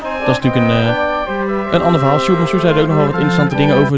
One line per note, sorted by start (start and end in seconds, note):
0.00 0.42 C4
0.00 0.21 D#4
0.00 0.18 C5
0.00 0.42 G#5
0.18 0.39 D4
0.18 0.39 D5
0.39 1.24 B3
0.39 0.80 C4
0.39 0.84 D#5
0.39 1.45 G5
0.86 1.27 D4
0.86 1.26 D5
1.26 1.69 G3
1.26 2.69 G4
1.26 1.47 C5
1.47 1.64 B4
1.47 2.67 E5
1.64 2.30 C4
1.64 3.49 C5
2.30 2.49 A#3
2.49 2.89 A3
2.67 2.89 F4
2.67 2.88 F5
2.89 3.10 G3
2.89 3.10 G4
2.89 3.10 E5
3.11 3.52 F3
3.11 3.52 A4
3.11 3.50 F5
3.50 3.90 G3
3.50 3.72 D4
3.50 3.90 B4
3.50 3.90 G5
3.72 3.90 E4